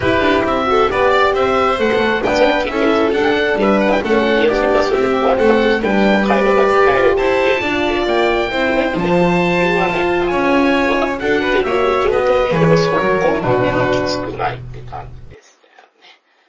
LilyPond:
<<
  \new Staff \with { instrumentName = "oboe" } { \time 4/4 \tempo 4 = 134 b'4 e''4 d''4 e''4 | fis''4 g''4 e''4 fis''4 | e''8 fis''16 g''16 fis''4 d''4 e''4 | fis''4 g''4 d''2 |
a''2 g''2 | a''2. gis''4~ | gis''4 fis''4 e''4 dis''4 | cis''2 b'2 | }
  \new Staff \with { instrumentName = "violin" } { \time 4/4 g'4. a'8 b'8 d''8 c''4~ | c''4 b'4 a'2 | b'4 a'4 g'2 | a'4 b'2. |
c''4 d''2 c''4~ | c''2. cis''4~ | cis''4 a'8 b'8 cis''4 b'4~ | b'4 ais'4 fis'2 | }
  \new Staff \with { instrumentName = "horn" } { \time 4/4 e'4. fis'8 g'2 | a'4 d'4 e'4 d'4~ | d'4 cis'4 d'4 c'4~ | c'4 d'4 g'2~ |
g'4 f'2 e'4 | f'1~ | f'4 fis'2. | gis'4 fis'8 e'8 d'2 | }
  \new Staff \with { instrumentName = "double bass" } { \time 4/4 e'8 d'8 c'4 b4 c'4 | a16 b16 a8 b4 cis'4 d'4 | g4 a4 b4 c'4 | a4 g2 g'8 f'8 |
e'4 d'4 ais4 c'4 | f2 f'4 cis'4~ | cis'4 d'4 ais4 b4 | e4 fis4 b,2 | }
>>